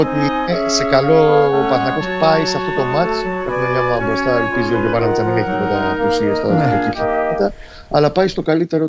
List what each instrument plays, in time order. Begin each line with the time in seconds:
0.00 bassoon C4, clarinet D#4, oboe D#5, flute G#5
0.48 bassoon C#4, clarinet G#4, oboe C#5, flute E5
1.01 flute F5
1.25 bassoon B3
1.48 bassoon A3, clarinet C#4, flute F#5
1.76 bassoon G#3
1.98 bassoon F#3, clarinet F#4, flute A5
2.74 bassoon G#3
2.98 bassoon A3
3.24 bassoon F#3
3.46 bassoon B3, oboe D5, flute G#5
3.98 bassoon C#4, oboe C#5
4.47 bassoon C#3, clarinet F4
4.72 oboe B4
4.97 bassoon D#3, oboe A#4, flute F#5
5.24 bassoon F3
5.44 bassoon F#3, clarinet D#4
5.72 bassoon G#3
5.96 bassoon A#3, flute F5
6.22 flute D#5
6.45 bassoon A#2, clarinet D4, flute F5
6.69 oboe G#4
6.94 bassoon D#3, clarinet A#3, oboe G4, flute D#5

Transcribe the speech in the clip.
ότι είναι σε καλό ο Παναθηναϊκός πάει σε αυτό το μάτς. Έχουμε μια μάνα μπροστά. Ελπίζει ο Γιωβάνοβιτς να μην έχει τίποτα απουσίες στα Ναι. ναι. κύψα. Αλλά πάει στο καλύτερο